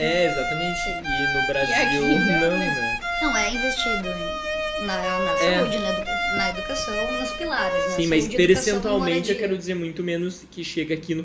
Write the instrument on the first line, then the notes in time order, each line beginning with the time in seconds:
violin
0.00 F5
1.03 G5
1.52 G#5
2.00 G5
2.49 G#5
3.01 F5
3.53 G5
3.77 F5
4.03 D#5
5.02 C#5
5.54 D#5
6.05 F5
6.54 D#5
7.56 C#5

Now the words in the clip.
É, exatamente. Sim. E no Brasil, aqui não, não, né? né? Não, é investido em- na, na É. saúde, na, edu- na educação, nos pilares, né? Sim, mas Saúde, educação e percentualmente eu quero dizer muito menos que chega aqui no